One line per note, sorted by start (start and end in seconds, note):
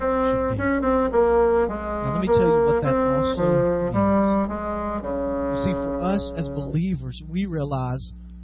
0.00 0.56 C4
0.57 0.81 C#4
0.81 1.09 C4
1.12 1.68 A#3
1.68 2.24 G#3
2.26 2.82 A#3
2.83 3.35 C4
3.35 3.92 F3
3.93 4.48 G3
4.48 5.01 G#3
5.01 6.69 C#3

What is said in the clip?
should be. Now, let me tell you what that also means. You see, for us as believers, we realize